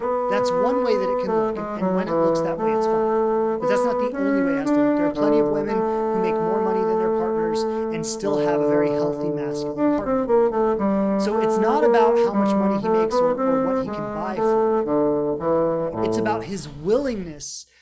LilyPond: \new Staff \with { instrumentName = "bassoon" } { \time 4/4 \tempo 4 = 117 b2~ b8 a8 gis8 fis8 | e4 a2 b4 | cis'4 d'4 d4 a4~ | a1 |
d2. d'8 c'8 | ais8 a8 g4 a4 ais4 | g4 a8 b8 c'4 gis4 | a4 d4 e4 a,4 | }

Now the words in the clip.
That's one way that it can look and, and when it looks that way it's fine but that's not the only way it has to look there are plenty of women who make more money than their partners and still have a very healthy masculine partner so it's not about how much money he makes or, or what he can buy for you. It's about his willingness